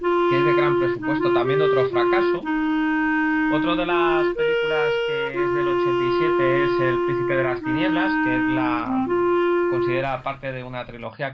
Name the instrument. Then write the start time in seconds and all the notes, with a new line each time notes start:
clarinet
0.00 F4
0.98 D#4
1.19 F4
1.43 G4
1.90 F4
2.42 D#4
3.86 F4
4.34 A#4
5.34 F4
7.60 D#4
8.83 C4
9.06 F4